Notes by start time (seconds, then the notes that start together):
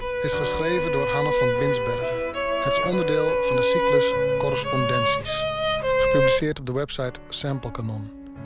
0.00 B4
2.34 C#5
2.91 B4
4.63 C#5
5.25 D#5
5.82 C5